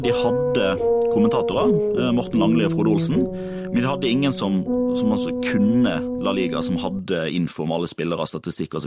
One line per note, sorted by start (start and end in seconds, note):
0.02 0.78 B3
0.78 1.56 A#3
1.57 1.94 G#3
1.94 2.33 F#3
2.33 3.11 E3
3.13 4.66 F#3
4.66 6.99 B3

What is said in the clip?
De hadde kommentatorer, Morten Langli og Frode Olsen, men de hadde ingen som, som altså kunne La Liga, som hadde info om alle spillere, statistikk osv.